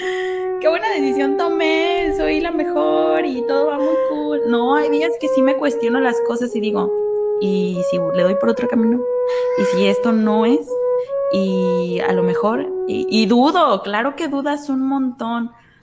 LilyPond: \new Staff \with { instrumentName = "horn" } { \time 4/4 \tempo 4 = 144 fis'2 g'2~ | g'2 f'2 | ais'4 c''4 ais'2~ | ais'8 c''4 ais'2 gis'8~ |
gis'2~ gis'8 cis''4.~ | cis''8 b'8 ais'8 b'2~ b'8~ | b'8 ais'4 b'4 cis''4 b'8~ | b'8 ais'4. fis'2 | }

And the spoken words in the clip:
qué buena decisión tomé, soy la mejor y todo va muy cool. No, hay días que sí me cuestiono las cosas y digo, ¿y si le doy por otro camino? ¿Y si esto no es? Y a lo mejor, y, y dudo, claro que dudas un montón,